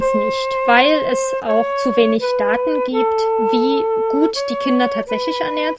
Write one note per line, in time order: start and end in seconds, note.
0.00 1.44 C5
1.45 2.18 C#5
2.19 2.90 B4
2.90 4.33 A4
4.33 5.05 C#5
5.06 5.77 B4